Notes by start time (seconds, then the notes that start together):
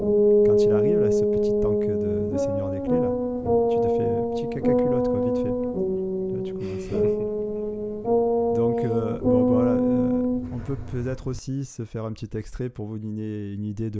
0.00 G#3
2.31 C#4
2.86 B3
3.45 A#3
4.62 B3
5.74 F#3
6.92 G#3
8.04 A#3
9.24 B3